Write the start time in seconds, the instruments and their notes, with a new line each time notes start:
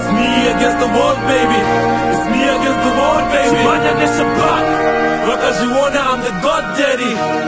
0.00 bassoon F3, clarinet D4, oboe G#4, flute F5
1.13 bassoon D#3, clarinet D#4, oboe G4, flute G5
2.27 bassoon G#3, oboe C5, flute F5
3.38 bassoon A#3, clarinet D4, oboe A#4
3.97 oboe G#4
4.52 bassoon D#3, clarinet A#3, oboe G4, flute D#5